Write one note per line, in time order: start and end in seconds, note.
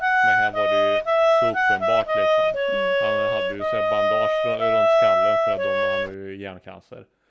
0.00 0.51 F#5
0.52 1.03 D#5
1.04 1.53 E5
1.53 1.79 F#5
1.79 2.05 E5
2.05 2.53 D#5
2.53 3.55 C#5
3.59 4.59 D#5
4.59 5.57 E5
5.57 6.08 C#5